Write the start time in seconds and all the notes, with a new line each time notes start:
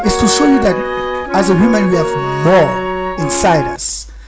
0.00 A#3 F#4 C#5 F#5
0.65 B3 D#5 G#5
1.25 C#4 F4 C#5
1.57 B3
1.90 A#3 F#4 A#5
2.21 G#3
2.53 F#3
3.15 C#3 F4 G#5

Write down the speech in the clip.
it's to show you that as a human we have more inside us